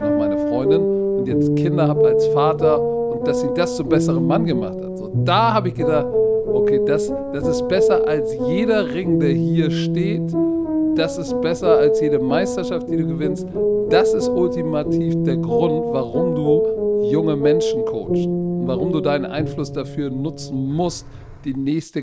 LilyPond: \new Staff \with { instrumentName = "tuba" } { \time 4/4 \tempo 4 = 93 d'4 g4 d4 a4 | ais4 b4 e4 fis4 | b,4 b8 a8 gis4 cis'8 b8 | a4 b4 e2 |
e'8 dis'8 cis'8 b8 a4 b4 | e8 fis8 gis8 a8 b4 e4 | ais4 b8 a8 gis4 a4 | f4 fis4 cis2 | }